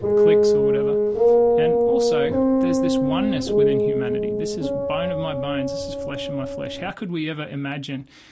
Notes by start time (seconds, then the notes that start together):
0.01 G#3
1.14 A#3
2.30 C4
3.47 G#3
4.60 C#4